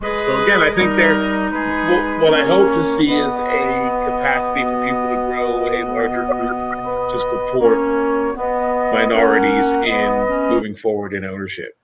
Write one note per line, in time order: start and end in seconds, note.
0.00 0.75 G#3
0.00 0.78 G#4
0.00 0.75 B4
0.00 1.50 D#5
0.75 1.51 G3
0.75 2.26 D#4
0.75 1.50 A#4
1.50 2.27 G#3
1.50 2.29 G#4
1.50 2.26 B4
2.26 3.03 A#3
2.26 3.02 C#4
2.26 10.62 F#4
2.26 3.03 C#5
3.06 7.59 B3
3.06 4.56 B3
3.06 7.61 D#5
4.56 6.83 B2
6.83 7.58 B3
7.58 8.34 A#3
7.58 8.34 C#4
7.58 8.37 C#5
8.34 9.10 B3
8.34 9.12 B3
8.34 9.13 D#5
9.12 9.88 A#3
9.12 9.85 C#4
9.12 9.84 F#5
9.84 10.23 B3
9.84 10.62 B3
9.84 10.60 D#5
10.27 10.62 C#4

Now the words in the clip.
them. So again, I think they're what I hope to see is a capacity for people to grow a larger group to support minorities in moving forward in ownership.